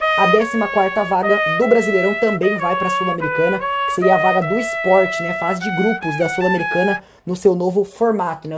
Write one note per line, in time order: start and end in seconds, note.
0.00 0.39 D#5
0.39 1.19 C#5
1.21 1.61 D#5
1.61 2.41 E5
2.42 2.59 D#5
2.59 3.19 C#5
3.19 3.59 B4
3.60 4.00 C#5
4.01 4.41 D#5
4.41 5.60 E5
5.60 6.00 F#5
6.01 6.20 G#5
6.20 6.40 F#5
6.41 6.59 A5
6.59 6.99 G#5